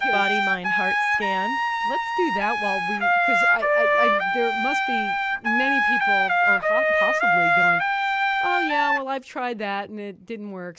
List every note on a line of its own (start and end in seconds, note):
0.00 0.59 G5
0.63 1.21 G#5
1.21 2.40 A#5
2.40 3.00 G#5
3.00 3.60 F5
3.61 4.19 D5
4.19 5.39 G5
5.44 6.00 G#5
6.00 6.29 G5
6.29 6.59 F5
6.62 7.20 D#5
7.20 7.80 F5
7.80 8.69 G5
8.69 8.99 A5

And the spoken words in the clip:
Here, Body, mind, heart scan. Let's do that while we. Because I, I, I, there must be many people, or ho- possibly going. Oh yeah, well I've tried that and it didn't work.